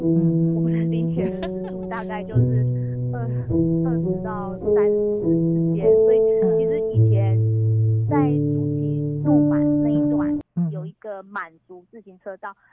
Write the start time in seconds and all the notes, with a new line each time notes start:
0.00 E3
1.15 F#3
2.34 B2
3.50 E3
4.03 F#3
4.63 G#3
5.22 E3
5.81 A3
6.94 A2
8.09 D3
9.24 D4